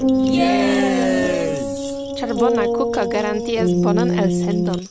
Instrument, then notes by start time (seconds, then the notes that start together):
tuba
0.00 C4
1.21 C#4
2.35 A#3
3.58 F3